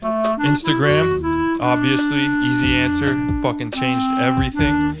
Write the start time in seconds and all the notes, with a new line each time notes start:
0.02 A3
0.37 D4
0.62 E4
0.81 F#4
1.19 E4
1.59 D4
3.73 C4
4.52 D4